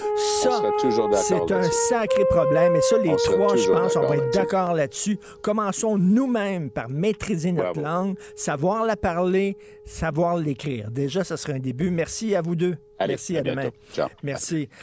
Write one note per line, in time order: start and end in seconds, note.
0.00 1.50 G#4
1.50 2.01 A#4
2.06 3.08 C5
3.08 4.56 A#4
4.56 14.22 G#4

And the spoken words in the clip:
ça, c'est un sacré problème. Et ça, les trois, je pense, on va être d'accord là-dessus. Commençons nous-mêmes par maîtriser notre langue, savoir la parler, savoir l'écrire. Déjà, ça serait un début. Merci à vous deux. Merci, à, demain. Merci.